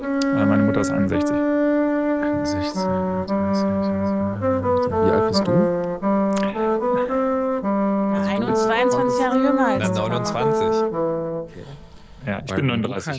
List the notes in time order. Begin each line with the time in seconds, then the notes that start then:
0.00 C#4
1.11 D4
2.74 F#3
3.26 G3
4.40 C4
4.61 B3
4.90 A3
5.32 G3
5.44 F3
6.01 G3
6.53 A3
6.79 B3
7.07 C4
7.62 G3
8.46 A3
8.74 B3
9.28 C4
9.81 F#3
10.07 G#3
10.38 A3
10.91 E3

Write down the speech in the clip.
Äh, meine Mutter ist 61. 16, 30. Wie alt bist du? Na, also du- 21, du 22 konntest- Jahre jünger als Na, die Mama. 29. Okay. Ja, ich Weil bin wenn 39.